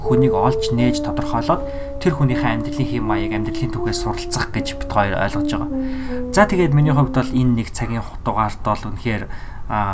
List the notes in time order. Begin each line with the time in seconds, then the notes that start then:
0.03 A3
0.76 D4
1.53 C#4
2.28 D4
3.03 E4
3.76 F4
4.56 C#4
5.31 D4
5.69 C4
6.07 B3
6.82 C4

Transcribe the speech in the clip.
хүнийг олж нээж тодорхойлоод тэр хүнийхээ амьдралын хэм маяг амьдралын түүхээс суралцах гэж бит хоёр ойлгож байгаа. За тэгээд миний хувьд бол энэ нэг цагийн дугаард бол үнэхээр